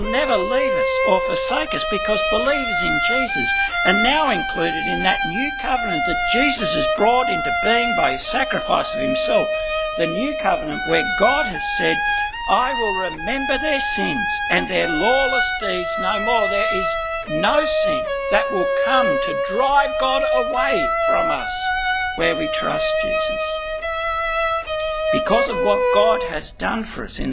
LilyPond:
\new Staff \with { instrumentName = "violin" } { \time 4/4 \tempo 4 = 73 c''2 dis''4 f''4 | g''8 f''8 g''2 f''4 | dis''8 f''4. dis''2~ | dis''4 fis''4 gis''4 ais''4 |
gis''2 fis''4 e''4~ | e''4 dis''4 cis''2 | dis''4 e''4 fis''4 dis''4~ | dis''4 e''4 dis''8. cis''16 b'4 | }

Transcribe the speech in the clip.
never leave us or forsake us because believers in Jesus are now included in that new covenant that Jesus has brought into being by his sacrifice of himself. The new covenant where God has said, I will remember their sins and their lawless deeds no more. There is no sin that will come to drive God away from us where we trust Jesus. Because of what God has done for us in